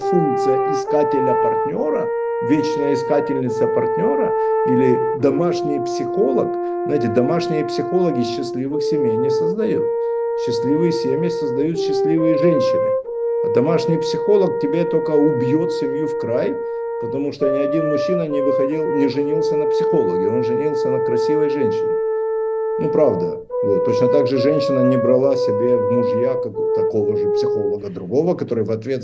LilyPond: \new Staff \with { instrumentName = "horn" } { \time 4/4 \tempo 4 = 69 g'4 a'4 ais'2 | a'2 f'2~ | f'2 a'4 ais'4~ | ais'4. g'8 c''4 ais'4~ |
ais'1 | d''4 c''8 ais'8 a'2~ | a'2. b'4 | cis''4 b'4. a'8 gis'4 | }